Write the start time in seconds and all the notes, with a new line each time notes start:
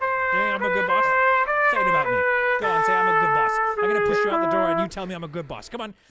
0.00 C5
0.60 B4
0.88 C5
1.46 D5
1.75 C5
2.04 B4
2.62 A4
3.77 G#4
4.31 E4